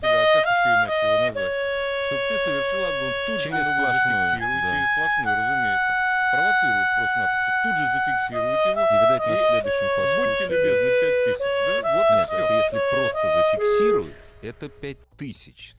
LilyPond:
\new Staff \with { instrumentName = "clarinet" } { \time 4/4 \tempo 4 = 137 dis''4 f''4 dis''4 cis''4~ | cis''1 | fis''2 gis''2 | fis''1~ |
fis''2. dis''4 | e''4 dis''4 cis''2 | b'2 cis''4 e''4 | dis''4 cis''4 dis''4 gis'4 | }